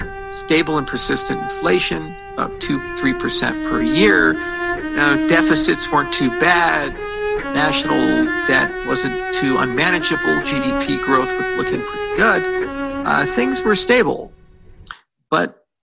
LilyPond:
\new Staff \with { instrumentName = "cello" } { \time 4/4 \tempo 4 = 138 g'1~ | g'2 f'2 | dis'2 f'4 dis'4~ | dis'4 f'2. |
gis'4 cis'4 dis'4 f'4 | fis'2~ fis'8 dis'8 f'4 | cis'4 fis'2 gis'4 | fis'4 cis'4 fis'2 | }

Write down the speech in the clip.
stable and persistent inflation, about two, three percent per year. You know, deficits weren't too bad. National debt wasn't too unmanageable. GDP growth was looking pretty good. Uh, things were stable. But